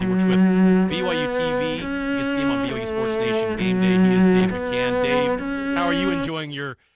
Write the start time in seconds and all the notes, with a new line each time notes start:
0.00 F#3
0.89 B3
1.81 C#4
2.69 A3
3.59 F#3
4.50 B3
5.39 C#4